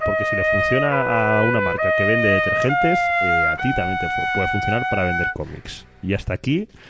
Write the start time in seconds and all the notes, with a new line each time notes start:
0.00 D#5
0.90 B4
1.77 D#5
2.68 F5
3.58 F#5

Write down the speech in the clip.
Porque si le funciona a una marca que vende detergentes, eh, a ti también te puede funcionar para vender cómics. Y hasta aquí